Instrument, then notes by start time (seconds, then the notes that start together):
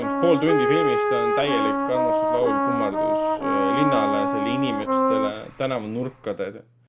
trombone
0.00 C#4
0.46 G#4
1.44 C#4
1.92 D#4
2.44 C#4
2.91 D#4
3.40 C#4
4.84 C4